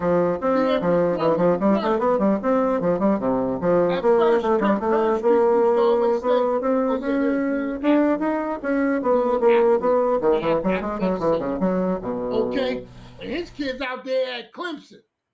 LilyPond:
\new Staff \with { instrumentName = "bassoon" } { \time 4/4 \tempo 4 = 150 f4 c'4 f4 e8 f8 | g8 a8 b8 g8 c'4 f8 g8 | c4 f4 ais4 a8 g8 | a4 ais2~ ais8 b8~ |
b8 c'4 cis'2 d'8~ | d'8 dis'4 cis'4 b4 ais8~ | ais8 b4 dis8 e8 fis8 gis8 fis8 | e8 cis8 fis4 b,2 | }